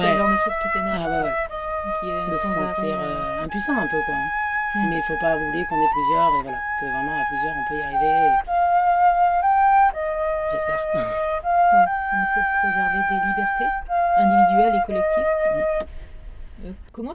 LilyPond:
\new Staff \with { instrumentName = "flute" } { \time 4/4 \tempo 4 = 121 dis''4 e''4 fis''8 e''8 dis''4~ | dis''2. gis''4~ | gis''2.~ gis''8 a''8 | b''4 gis''2. |
g''4 f''2 g''4 | dis''2. f''4 | g''1 | f''2 dis''2 | }